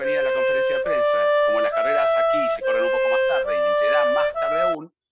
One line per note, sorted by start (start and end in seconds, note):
0.00 0.84 C5
0.84 1.71 D5
1.71 2.58 E5
2.60 3.45 C5
3.45 4.32 D5
4.34 4.75 E5